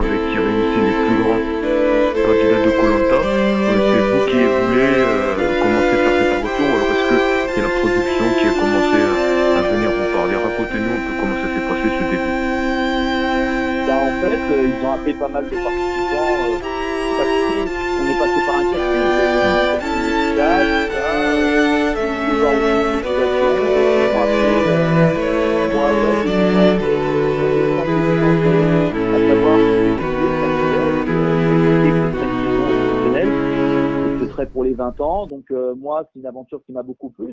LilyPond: <<
  \new Staff \with { instrumentName = "violin" } { \time 4/4 \tempo 4 = 56 a'4. b'8 c''4 d''4 | e''4 f''4 g''4 a''4~ | a''4 g''2.~ | g''2~ g''8 a''4 ais''8~ |
ais''8 a''4 g''4 a''8 g''8 fis''8~ | fis''8 e''4 d''2 cis''8~ | cis''8 d''8 b'2 a'4 | b'4 gis'4 fis'4 e'4 | }
  \new Staff \with { instrumentName = "violin" } { \time 4/4 e'2 a'8 c''4 b'8 | c''4 b'4 c''2 | d''2 c''2~ | c''1~ |
c''4. d''4 a'4.~ | a'4. b'2~ b'8 | a'2 gis'4 e'4 | fis'4 e'4 dis'4 cis'4 | }
  \new Staff \with { instrumentName = "viola" } { \time 4/4 c'4. d'8 e'4 g'4~ | g'4 f'4 g'4 f'4~ | f'2 e'2~ | e'2~ e'8 f'4 g'8~ |
g'8 f'2 e'4 d'8~ | d'8 cis'4 fis'4 e'4.~ | e'8 d'8 fis'4 e'8 d'8 cis'4 | b2~ b8 a8 gis4 | }
  \new Staff \with { instrumentName = "cello" } { \time 4/4 a2. g4 | c'4 d'4 e'4 f'8 e'8 | d'8 c'8 ais4 c'2~ | c'2~ c'8 f'4 e'8~ |
e'8 f'4 b4 cis'4 d'8~ | d'8 a4 b8 a8 gis8 e8 a8 | gis8 fis8 d4 e4 a,4 | dis4 e4 b,4 cis4 | }
>>